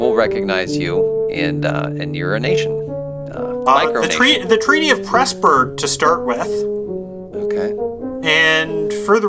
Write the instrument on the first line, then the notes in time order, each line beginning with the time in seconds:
tuba
0.00 A3
0.24 G3
0.45 F#3
0.65 D3
0.91 A3
1.33 D3
2.44 A3
2.87 C#4
3.36 B3
3.79 A#3
4.22 B3
4.44 A3
4.66 G3
5.13 F#3
5.56 C#3
6.03 B3
6.42 G#3
6.87 F#3
7.33 G#3
7.77 A#3
8.01 C4
8.23 C#4
8.67 G#3